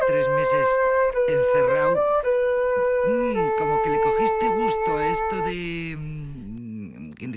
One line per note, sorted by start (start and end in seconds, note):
0.00 1.11 C5
1.13 1.67 B4
1.67 1.94 C5
1.94 2.22 D5
2.23 3.34 B4
3.34 5.56 A4